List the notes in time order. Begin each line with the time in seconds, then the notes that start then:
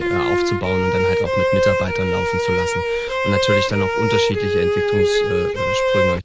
0.00 F4
0.63 A#4
1.25 C5
1.85 A#4
3.08 C5
3.71 A#4
4.33 G#4
5.54 C5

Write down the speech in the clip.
äh, aufzubauen und dann halt auch mit Mitarbeitern laufen zu lassen. Und natürlich dann auch unterschiedliche Entwicklungssprünge.